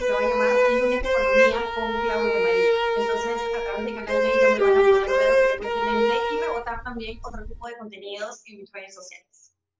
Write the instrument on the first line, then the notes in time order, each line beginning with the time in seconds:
violin
0.00 B4
1.04 C5
1.52 A#4
4.07 C5
4.58 G4
5.07 C5
5.62 A#4